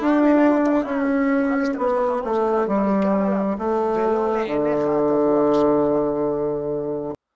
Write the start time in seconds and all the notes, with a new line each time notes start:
0.00 D4
0.84 C#4
1.77 B3
2.24 A3
2.67 G3
3.58 A3
4.46 D3